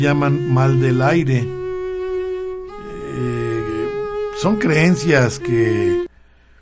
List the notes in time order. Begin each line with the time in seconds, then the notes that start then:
0.00 F4
1.36 F#4
2.68 G#4
5.40 F4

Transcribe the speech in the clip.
llaman mal del aire. Eh, son creencias que,